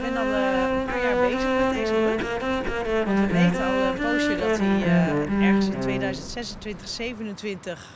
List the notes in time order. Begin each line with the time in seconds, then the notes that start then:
0.00 C4
0.90 B3
1.32 C4
1.75 A3
2.21 A#3
2.40 C4
2.67 A#3
2.85 A3
3.06 G3
3.31 F3
3.53 C4
3.97 D4
4.39 A3
4.59 G3
4.84 F3
5.05 D3
5.28 G3
5.72 C3